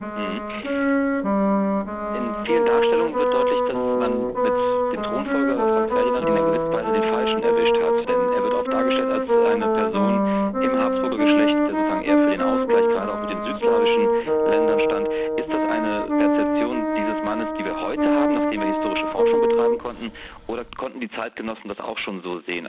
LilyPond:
\new Staff \with { instrumentName = "bassoon" } { \time 4/4 \tempo 4 = 97 gis4 cis'4 g4 gis4 | ais4 b4 b,4 b4 | gis8 cis'8 a8 b8 e4 a4 | ais4 b4 c'4 ais8 a8 |
g4 c'4 d'4 dis'8 d'8 | c'8 ais8 gis4 ais4 dis4~ | dis4 dis'4 d'4 dis'4~ | dis'4 d'4 dis'4 ais4 | }